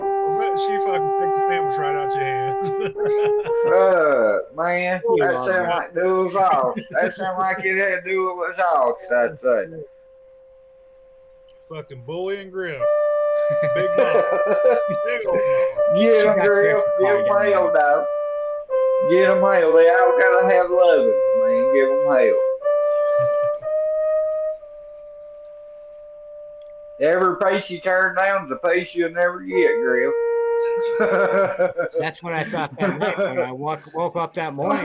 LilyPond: \new Staff \with { instrumentName = "horn" } { \time 4/4 \tempo 4 = 61 g'2. gis'8 ais'8 | c''1~ | c''1~ | c''4 d''2~ d''8 c''8 |
d''2. c''4 | b'4 c''2 d''4 | dis''4 d''2.~ | d''2 ais'2 | }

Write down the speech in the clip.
I I bet she fucking take the sandwich right out your hand. Uh, man, Yeah, that sound like do with off. That sound like it had to do off. I'd say. fucking bully and griff. Big mama. Big old mama. Get them, got Griff. different Give them hell, dog. Get them hell. They all gotta have loving, man. Give them hell. Every piece you turn down is a piece you'll never get, Griff. That's when I thought that night when I woke, woke up that morning.